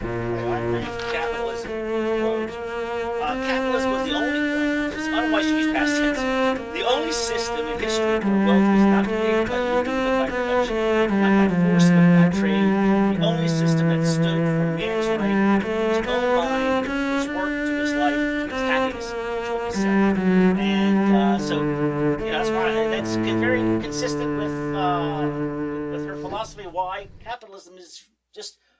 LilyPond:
\new Staff \with { instrumentName = "cello" } { \time 4/4 \tempo 4 = 73 ais,4 ais4 a4 ais4 | c'4 d'4 dis'4 d'8 c'8 | ais4. a8 g4 a8 b8 | c'8 b8 a8 g8 f4 g4 |
e2 a8 g8 a8 b8 | c'8 cis'8 d'4. c'8 ais4 | g8 fis8 g4 d4 a4 | a,4 d2. | }